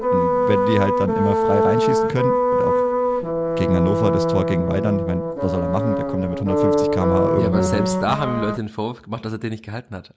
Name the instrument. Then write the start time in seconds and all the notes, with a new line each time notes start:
bassoon
0.00 B3
1.06 A3
2.15 B3
3.21 E3
5.35 C#3
6.44 D3
6.97 E3
7.50 F#3
8.05 G#3